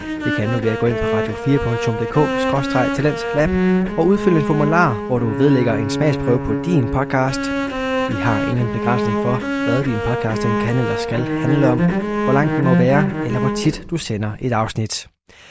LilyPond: \new Staff \with { instrumentName = "cello" } { \time 4/4 \tempo 4 = 140 dis'8 d'8 c'8 ais8 a4 ais4~ | ais4 c'4 cis'4 ais4 | fis4 gis2. | cis1~ |
cis4 cis'4 c'4 cis'4 | gis2 cis'4 ais4 | gis4 ais4 dis4. f16 g16 | gis4 dis8 f8 g8 dis8 gis4 | }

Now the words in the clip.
Det kan du ved at gå ind på radio4.dk-talentlab og udfylde en formular, hvor du vedlægger en smagsprøve på din podcast. Vi har ingen begrænsning for, hvad din podcast kan eller skal handle om, hvor lang den må være, eller hvor tit du sender et afsnit.